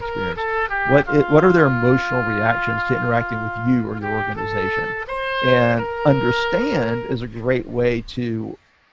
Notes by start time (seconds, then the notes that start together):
0.00 A#4
0.36 A4
0.69 G4
1.06 F4
4.01 G4
4.35 A4
5.07 C5
5.77 A#4